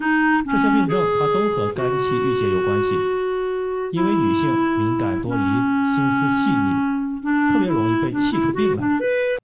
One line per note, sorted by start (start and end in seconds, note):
0.00 0.43 D#4
0.44 0.87 C#4
0.87 1.74 G#4
1.75 3.93 F#4
3.93 5.25 E4
5.27 7.22 C#4
7.22 7.65 D4
7.65 8.09 E4
8.11 8.31 D4
8.31 8.53 E4
8.53 8.75 F#4
8.78 8.99 D4
9.00 9.39 B4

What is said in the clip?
这些病症它都和肝气郁结有关系。因为女性敏感多疑、心思细腻，特别容易被气出病来。